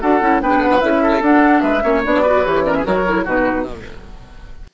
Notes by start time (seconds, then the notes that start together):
0.00 D4 F#4 A4 F#5
0.20 C#4 E4
0.41 B3 D4 B4 G5
0.61 F#5
0.80 C#4 E4 E5
1.03 A4
1.21 D4 F#5
1.61 G#3 B4 E5
1.81 A#3 C#4 C#5
2.03 B3 D4 D5
2.22 F#4 B4
2.45 E3 G4 C#5
2.64 C#4 A#4 D5
2.74 G#4 E5
2.84 F#3 F#4 A#4 C#5
3.07 E4
3.24 B2 D#4 F#4 B4